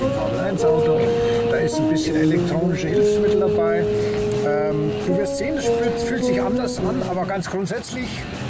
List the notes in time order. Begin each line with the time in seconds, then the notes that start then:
0.00 C#4
0.58 A#3
1.72 D#4
2.06 D#3
2.31 F3
2.59 F#3
2.88 G#3
5.07 C#4
5.62 A#3
6.20 B3
6.79 F#3